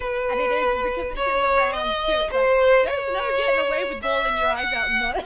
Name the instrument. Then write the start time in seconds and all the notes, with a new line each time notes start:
violin
0.00 B4
1.16 C#5
1.72 D#5
2.31 C5
2.86 C#5
4.02 E5
4.56 F#5